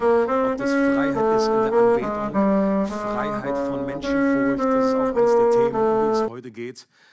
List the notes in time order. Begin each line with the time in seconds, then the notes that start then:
0.00 A#3
0.27 C4
0.58 C#4
1.14 A3
1.70 A#3
2.01 G#3
2.33 G3
2.89 G#3
3.42 C#3
4.02 C#4
4.57 C4
5.14 A#3
5.71 A3